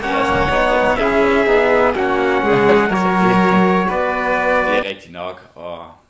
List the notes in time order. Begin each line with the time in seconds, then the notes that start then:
0.00 A#3 C#4 C#5 F#5
0.49 B3 D#4
0.95 C#4 E4 G#4 E5
1.46 B3 D#4
1.95 A#3 C#4 F#4 F#5
2.42 G#3 G#4
2.89 F#3 F#4 A#4 C#5
3.87 B3 B4 D5